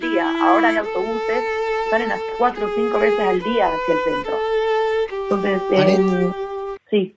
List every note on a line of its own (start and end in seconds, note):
0.01 0.83 E4
0.83 2.52 A4
2.55 3.39 G#4
3.40 4.24 B4
4.24 5.08 A4
5.09 6.77 G4